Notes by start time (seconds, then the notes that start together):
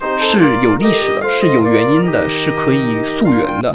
0.00 C4 D#4 G4 C5
0.19 A4
0.38 A#3 F4 A#4 D5
0.80 A3 G4 D#5
1.01 G3
1.20 A3 F4 C5 F5
1.41 D#5
1.61 A#3 A#4 D5
2.03 D#3 G4 D#5
2.83 D#4
3.24 D4 F4 F5
3.47 G5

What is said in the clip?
是有历史的，是有原因的，是可以溯源的。